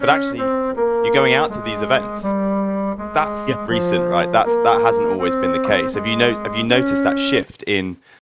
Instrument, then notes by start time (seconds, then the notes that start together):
bassoon
0.00 C#4
0.37 C4
0.75 A#3
1.48 G#3
2.22 G3
2.97 G#3
3.68 F3
4.43 A#3
5.18 C4
5.92 G#3
6.67 C#4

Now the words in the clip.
But actually, you're going out to these events. That's yeah. recent, right? That's that hasn't always been the case. Have you know have you noticed that shift in